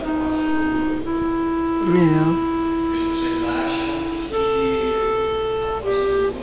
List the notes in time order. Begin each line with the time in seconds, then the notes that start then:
0.00 D#4
1.02 E4
4.29 A4
5.82 G4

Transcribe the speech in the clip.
posse do ouro. É. As pessoas acham que a posse do